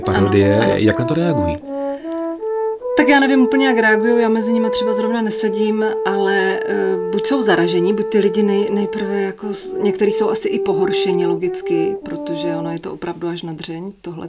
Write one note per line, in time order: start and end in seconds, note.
0.01 0.39 F#4
0.39 0.79 D4
0.80 1.19 E4
1.19 1.59 D4
1.60 1.99 C#4
1.99 2.38 E4
2.38 2.78 A4
2.81 3.19 B4
3.19 4.38 A4
4.38 5.18 B4
5.20 9.40 A4
9.40 9.60 G4
9.60 10.00 F#4
10.02 10.41 A4
10.41 11.41 G4
11.41 11.61 F#4
11.61 12.01 G4
12.02 12.82 D4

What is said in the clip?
parodie. Ano, ano. Jak na to reagují? Tak já nevím úplně, jak reagují, já mezi nimi třeba zrovna nesedím, ale uh, buď jsou zaražení, buď ty lidi nej, nejprve jako, někteří jsou asi i pohoršeni logicky, protože ono je to opravdu až na dřeň, tohle